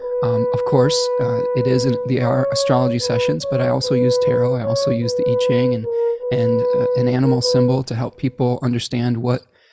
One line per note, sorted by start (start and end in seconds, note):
0.00 2.18 B4
2.18 2.98 C#5
2.99 3.39 B4
3.40 3.80 C#5
3.80 4.60 B4
4.60 5.00 C#5
5.01 5.81 B4
5.83 6.19 A#4
6.19 7.19 B4
7.23 7.41 A#4
7.41 7.81 B4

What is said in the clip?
Um, of course, uh, it is an, they are astrology sessions, but I also use tarot. I also use the I Ching and and uh, an animal symbol to help people understand what